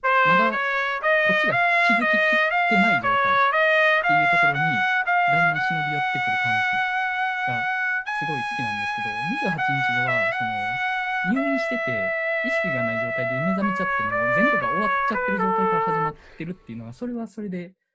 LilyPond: \new Staff \with { instrumentName = "trumpet" } { \time 4/4 \tempo 4 = 119 c''4 cis''4 dis''4 f''4 | dis''4 f''4 cis''4 dis''4 | f''4 fis''4 f''4 fis''4~ | fis''1 |
gis''2. fis''4 | e''8 fis''2 e''4.~ | e''2. cis''4 | d''4 cis''4 b'8 a'4. | }